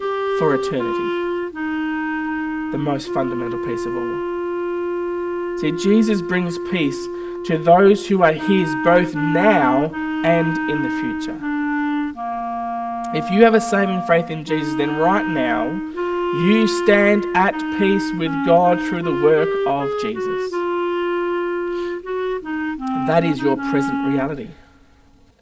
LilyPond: \new Staff \with { instrumentName = "clarinet" } { \time 4/4 \tempo 4 = 79 g'4 f'4 dis'2 | f'1~ | f'2. dis'4 | d'4 dis'2 d'4 |
ais2. dis'4~ | dis'4 f'2 dis'4 | cis'8 dis'8 f'8 g'8 gis'8 fis'8 f'4~ | f'4 fis'8 dis'8 c'8 cis'16 dis'16 cis'4 | }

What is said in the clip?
for eternity. The most fundamental peace of all. See, Jesus brings peace to those who are His both now and in the future. If you have a saving faith in Jesus, then right now you stand at peace with God through the work of Jesus. That is your present reality.